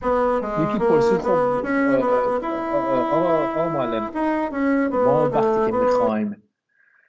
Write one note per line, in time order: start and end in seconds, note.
0.01 0.41 B3
0.41 0.78 G#3
0.78 1.18 A#3
1.23 1.63 B3
1.63 2.00 C#4
2.00 2.40 B3
2.41 4.11 E4
4.14 4.51 D#4
4.51 4.90 C#4
4.90 5.30 B3
5.30 5.70 A3
5.70 6.09 B3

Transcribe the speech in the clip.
یکی پرسید خب آقا آقا معلم ما وقتی که می‌خوایم